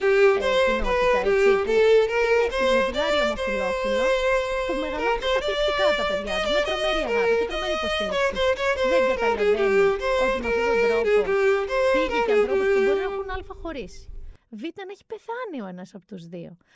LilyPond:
\new Staff \with { instrumentName = "violin" } { \time 4/4 \tempo 4 = 144 g'4 c''4 b'4 g'4 | a'4 ais'4 c''4 d''4 | c''1 | ais'8 c''8 d''2 dis''8 d''8 |
dis''4 ais'4 dis''4. cis''8 | c''8 cis''8 c''4 ais'8 gis'8 g'4 | c''4 ais'4. gis'8 g'4 | c''4 ais'8 gis'8 g'2 | }